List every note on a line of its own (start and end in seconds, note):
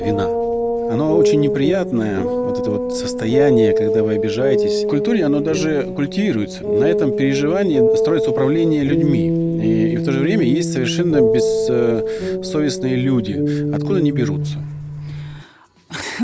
0.00 1.07 A#3
1.07 1.60 G#3
1.60 2.16 F#3
2.17 3.28 B3
3.30 4.38 A3
4.38 5.49 G#3
5.52 6.62 F#3
6.62 7.72 G#3
7.72 8.83 A3
8.87 11.10 E3
11.11 12.19 A3
12.19 13.30 F#3
13.30 14.41 D3